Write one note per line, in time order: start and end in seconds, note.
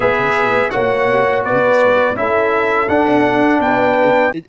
0.00 0.72 B3
0.00 0.70 G#4
0.00 0.71 B4
0.00 0.70 E5
0.70 1.45 A#3
0.70 2.15 F#4
0.70 1.44 C#5
0.70 1.42 F#5
1.44 2.15 B3
1.44 2.16 B4
1.44 2.16 D5
2.15 2.88 C#4
2.15 2.87 E4
2.15 3.60 A4
2.15 2.88 E5
2.88 3.59 D4
2.88 4.33 D4
2.88 3.61 F#5
3.59 4.31 B3
3.59 4.32 B4
3.59 4.33 G5